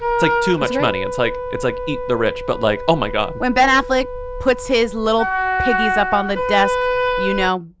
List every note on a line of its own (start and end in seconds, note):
0.00 0.56 A#4
0.56 5.16 B4
5.16 6.31 F#4
6.35 7.49 B4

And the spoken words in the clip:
It's like too much money. It's like it's like eat the rich, but like, oh my god. When Ben Affleck puts his little piggies up on the desk, you know,